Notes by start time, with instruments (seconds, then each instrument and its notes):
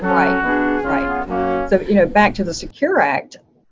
0.00 bassoon F#3, clarinet C#4, oboe F#4, flute A4
0.40 bassoon B2, clarinet D4, flute G#4
0.81 bassoon C#3, clarinet C#4, oboe F4
1.05 clarinet B3
1.24 bassoon F#2, clarinet A#3, oboe C#4, flute F#4